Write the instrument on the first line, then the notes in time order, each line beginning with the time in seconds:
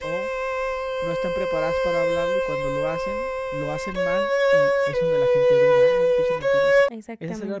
violin
0.00 C5
3.94 C#5
4.93 B4
6.42 C#5